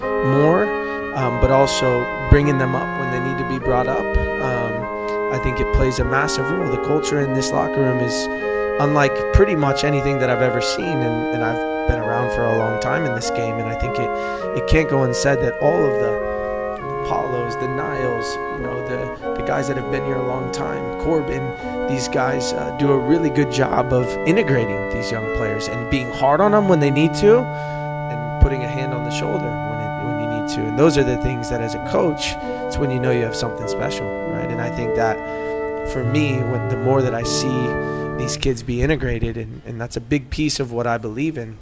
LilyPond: <<
  \new Staff \with { instrumentName = "trumpet" } { \time 4/4 \tempo 4 = 50 dis''4 c''4 cis''4 dis''4 | c''4 ais'8 gis'8 dis''2 | f''4 g''4 gis''8 fis''8 f''4 | dis''2 cis''2 |
fis''1 | e''2 fis''2~ | fis''1 | e''2. d''4 | }
  \new Staff \with { instrumentName = "horn" } { \time 4/4 gis'2. ais'4 | gis'4 g'4 gis'4 c''4 | cis''8 c''8 ais'4 c''4 cis''4~ | cis''8 c''16 ais'16 c''4 gis'2 |
cis''8 b'8 ais'4 b'4 fis'4 | b'4 a'2.~ | a'2. b'4~ | b'4 a'4. g'8 fis'4 | }
  \new Staff \with { instrumentName = "trombone" } { \time 4/4 c'8 cis'8 dis'4 f'4 dis'4~ | dis'4 cis'4 dis'4 gis'4~ | gis'4 dis'2 cis'8 f'8 | ais'4 gis'8 fis'8 f'4. dis'8 |
cis'2 d'2~ | d'4 cis'4 d'2~ | d'1~ | d'2 cis'4 a4 | }
  \new Staff \with { instrumentName = "tuba" } { \time 4/4 gis4 fis4 f4 g4 | gis4 ais4 c'4 gis4 | cis'4 dis'4 gis4 ais8 gis8 | fis4 gis4 cis4 cis'8 b8 |
ais8 gis8 fis4 b4 a4 | g4 a4 d2~ | d4 d'4. cis'8 b8 a8 | g8 e8 a4 a,4 d4 | }
>>